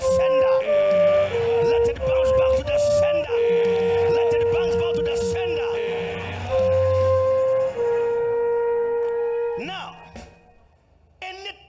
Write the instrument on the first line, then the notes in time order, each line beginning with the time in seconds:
horn
0.00 C5
0.65 D5
1.30 A#4
1.99 C5
2.64 D5
3.28 A#4
6.48 C5
7.75 A#4